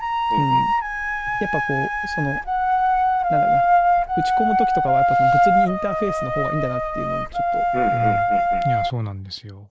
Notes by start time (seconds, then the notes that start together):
0.00 A#5
0.81 G#5
2.44 F#5
3.23 F5
4.06 F#5
4.87 F5
5.66 D#5
7.33 F5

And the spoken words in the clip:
ううんん。やっぱこう、その、なんだろうな、打ち込むときとかはやっぱその物理インターフェースの方がいいんだなっていうのにちょっと、うんうんうんうんいや、そうなんですよ。